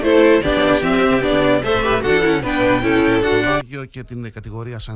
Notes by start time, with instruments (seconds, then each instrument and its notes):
0.00 cello A3, viola E4, violin A4 C5
0.42 cello B3, viola D4, violin G4 D5
0.81 viola C4, cello C4, violin E5
1.21 cello B3, viola D4, violin D5
1.63 cello A3, viola A4, violin C5 E5
1.82 viola G4, violin B4
2.00 cello D4, viola F#4, violin A4 F#5
2.21 cello C#4, viola E4
2.42 cello B3, viola D4, violin B4 G5
2.82 cello C#4, viola E4, violin A4
3.21 cello D4, viola F#4, violin F#5
3.44 viola G4, violin D5